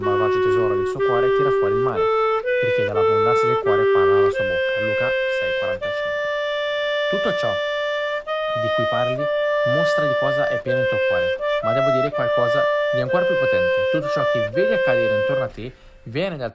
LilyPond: \new Staff \with { instrumentName = "clarinet" } { \time 4/4 \tempo 4 = 124 fis'2 g'2 | a'4 b'4 a'4. g'8~ | g'4 c''2. | d''1~ |
d''4 dis''2 d''4~ | d''2 c''4. d''8 | e''4 d''2 c''4~ | c''4 d''4 c''2 | }